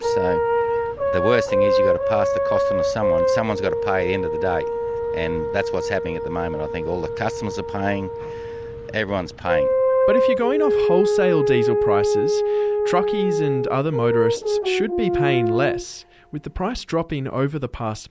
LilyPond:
\new Staff \with { instrumentName = "horn" } { \time 4/4 \tempo 4 = 121 ais'2 cis''4 c''4 | cis''2 c''4 ais'4~ | ais'1~ | ais'1~ |
ais'2. c''4~ | c''4 gis'2.~ | gis'1 | ais'4 gis'8 fis'8 f'2 | }